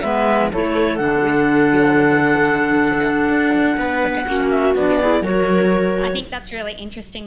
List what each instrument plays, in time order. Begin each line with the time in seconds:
0.00 cello G#3, clarinet B3 E5, viola B4
0.51 cello A3, clarinet E4 C#5, viola A4
0.96 cello D3, clarinet D4 F#5
3.28 cello D4
3.77 cello B3, viola B4
4.26 cello A#3, clarinet C#4, viola F#4
4.50 clarinet E5
4.75 cello B3, clarinet D4 D5
5.00 clarinet E4, viola G#4
5.20 cello F#3, clarinet F#4 C#5, viola A#4